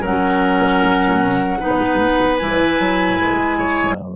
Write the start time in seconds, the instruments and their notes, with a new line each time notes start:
0.00 bassoon F#3, clarinet C#4, oboe A#4, flute F#5
1.59 bassoon B3, clarinet D#4, oboe B4
2.37 bassoon E3, clarinet E4, flute G#5
2.79 bassoon F#3
3.19 bassoon G#3
3.58 oboe C#5